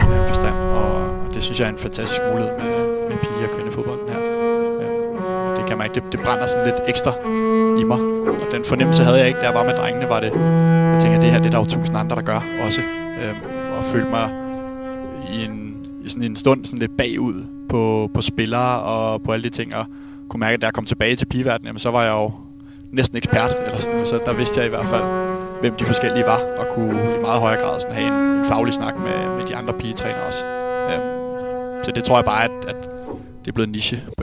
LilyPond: \new Staff \with { instrumentName = "double bass" } { \time 4/4 \tempo 4 = 58 fis2 b8 ais8 gis4 | ais4 fis4 b4 a4 | gis8 e8 b4 e2 | e'4 c'2 cis'4~ |
cis'1~ | cis'2~ cis'8 b8 ais8 gis8 | fis4 b4 ais8 b8 cis'4 | fis4 b2. | }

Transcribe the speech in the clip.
en eller anden forstand. Og, og det synes jeg er en fantastisk mulighed med, med pige- og kvindefodbolden her. Øhm, og det kan man ikke, det, det brænder sådan lidt ekstra i mig. Og den fornemmelse havde jeg ikke, da jeg var med drengene, var det, jeg tænker, det her, det er der jo tusind andre, der gør også. Øhm, og følte mig i, en, i sådan en stund sådan lidt bagud på, på spillere og på alle de ting, og kunne mærke, at da jeg kom tilbage til pigeverdenen, jamen, så var jeg jo næsten ekspert, eller sådan, så der vidste jeg i hvert fald, hvem de forskellige var, og kunne i meget højere grad sådan have en, en faglig snak med, med de andre pigetrænere også. Øhm, så det tror jeg bare, at, at det er blevet en niche på